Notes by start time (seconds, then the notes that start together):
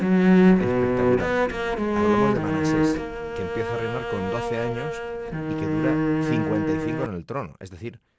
0.00 F#3
0.59 B2
1.20 B3
1.50 A#3
1.77 G#3
2.36 D#3
2.97 A#3
5.32 D#3